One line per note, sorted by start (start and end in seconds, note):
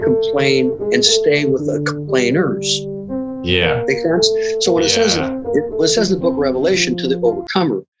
0.00 0.77 A3
0.79 1.05 G#3
1.05 1.56 A3
1.56 2.07 D3
2.07 3.08 G3
3.08 3.60 C4
3.61 4.12 A#3
4.14 4.65 A3
4.65 5.17 A#3
5.17 5.43 C4
5.44 5.70 A#3
5.71 5.95 A3
5.95 6.20 F3
6.20 6.72 C4
6.73 7.25 F3
7.25 7.47 F4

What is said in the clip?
complain and stay with the complainers. Yeah. Make sense? So when it says it, when it says in the book of Revelation to the overcomer,